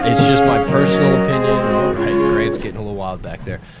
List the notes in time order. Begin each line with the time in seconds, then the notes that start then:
0.00 C#4 G#4 F5
0.66 F#3 A#4 D#5
1.29 G#3 C4 G#4
1.65 F#4
1.93 C#3 G#3 F4 C#5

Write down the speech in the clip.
It's just my personal opinion. All right, Grant's getting a little wild back there.